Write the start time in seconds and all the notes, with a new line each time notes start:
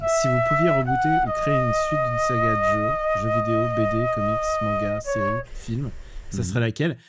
0.00 E5
0.85 F#5
1.26 D#5
5.04 C#5